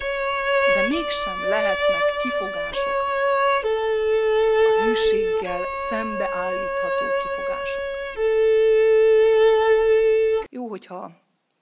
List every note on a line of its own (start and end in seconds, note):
0.00 0.90 C#5
0.90 2.72 D5
2.73 3.63 C#5
3.63 5.45 A4
5.45 8.15 C#5
8.15 10.43 A4